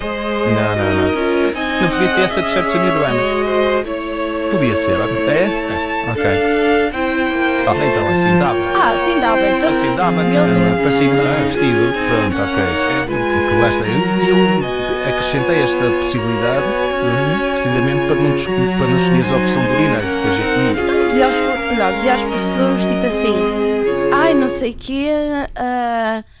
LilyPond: <<
  \new Staff \with { instrumentName = "violin" } { \time 4/4 \tempo 4 = 78 dis''2 gis''8 fis''8 e''4 | dis''4 cis''2 a''4 | f''4 g''4 a''4 g''4~ | g''4 f''2 gis''4 |
fis''4 gis''4 ais''4 gis''4~ | gis''4 ais''8 gis''2~ gis''8 | ais''4 gis''4 fis''4 f''4~ | f''4 dis''2 cis''4 | }
  \new Staff \with { instrumentName = "violin" } { \time 4/4 c''4 ais'4 dis''4. cis''8~ | cis''8 c''8 cis''2. | a'4 c''2 cis''4 | c''8 ais'8 gis'2. |
cis''4 b'4 ais'4 dis''4 | cis''1~ | cis''4 c''4 ais'4 gis'4 | ais'2 gis'2 | }
  \new Staff \with { instrumentName = "viola" } { \time 4/4 gis'4 fis'8 f'8 dis'8. gis'4~ gis'16 | fis'4 e'2. | d'4 e'4 f'2 | e'4 c'4 cis'8 dis'8 f'8 dis'8 |
cis'8 dis'8 f'4 fis'2 | f'4 fis'2 f'4 | fis'4 dis'4 cis'8 dis'8 f'8 dis'8 | cis'2 c'4 f'4 | }
  \new Staff \with { instrumentName = "cello" } { \time 4/4 gis4 dis'8 cis'8 c'4 cis'4 | gis4 a2. | d'4 c'8 ais8 a8 f8 ais4 | c'4 f4 cis4 cis'8 c'8 |
ais4 gis4 fis4 b4~ | b4 ais8 b8 cis'4 cis4 | fis8 f8 fis8 gis8 ais8 c'8 cis'8 c'8 | ais8 gis8 fis4 gis4 cis4 | }
>>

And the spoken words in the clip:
Não, não, não. Não podia ser essa de shirts da Nirvana. Podia ser, ok. É? É. Ok. Ah, então assim dava. Ah, sim, dava. Então, assim sim, dava, mil vezes. Parecia que andava vestido. Pronto, ok. É, porque lá está. Eu, eu acrescentei esta possibilidade precisamente para não, para não escolheres a opção de urinar, isso não tem jeito nenhum. Então dizia aos, não, dizia aos professores tipo assim, ai não sei o quê, ah,